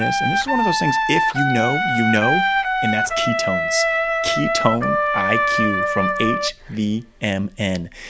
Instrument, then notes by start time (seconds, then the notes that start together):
trumpet
0.00 G5
0.47 A5
1.34 F#5
2.21 G5
2.64 F#5
3.09 E5
4.80 D5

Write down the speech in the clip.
this. And this is one of those things, if you know, you know, and that's ketones. Ketone IQ from HVMN.